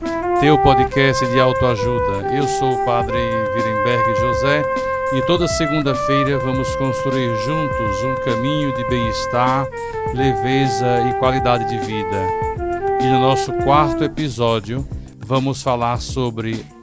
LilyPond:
\new Staff \with { instrumentName = "flute" } { \time 4/4 \tempo 4 = 136 e'8 f'8 g'4 c''2 | b'4 g'2 c''4~ | c''1~ | c''16 e''4 d''4 c''4.~ c''16~ |
c''1~ | c''2 ais'8 a'8 g'4~ | g'2. a'4~ | a'8 f'8 g'4. f'8 e'4 | }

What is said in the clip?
teu podcast de autoajuda. Eu sou o Padre Virenberg José e toda segunda-feira vamos construir juntos um caminho de bem-estar, leveza e qualidade de vida. E no nosso quarto episódio, vamos falar sobre